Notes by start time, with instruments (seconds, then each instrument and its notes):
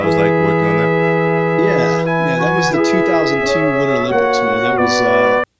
0.00 tuba E3, trombone G#4, horn B4, trumpet E5
2.05 trombone E4, trumpet G#5
2.38 trombone F#4
2.70 tuba E4, trombone G#4, trumpet E5
3.42 tuba C#4, horn C#5
4.08 tuba A#3, trombone F#4, trumpet F#5
4.76 tuba B3, horn B4, trumpet D5